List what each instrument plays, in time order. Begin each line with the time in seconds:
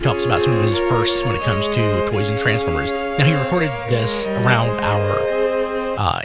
0.00 cello C#4, viola F4, violin G#4 C#5
0.36 cello C4
0.71 cello A#3, violin A#4
1.06 violin C#5
1.39 cello G#3, viola G#4, violin D#5
1.76 violin C5
2.12 cello C#4, violin C#5 F5
3.18 cello C4
3.52 cello A#3, viola A#4
3.90 cello G#3
4.22 cello G3, violin D#5
4.56 cello G#3, viola G#4, violin C5
4.95 cello A#3
5.29 cello C4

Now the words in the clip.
talks about some of his firsts when it comes to toys and Transformers. Now, he recorded this around our uh,